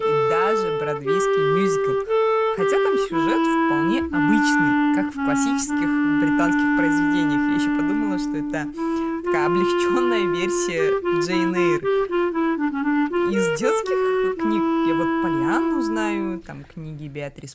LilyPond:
\new Staff \with { instrumentName = "clarinet" } { \time 4/4 \tempo 4 = 117 a'2 g'2 | a'4 g'4 e'2 | d'2 cis'4 d'4~ | d'1~ |
d'4 e'4 f'2~ | f'4 g'8 f'8 e'8 f'8 g'8 f'8 | e'8 d'16 cis'16 d'8 f'8 ais'8 a'8 fis'4 | e'1 | }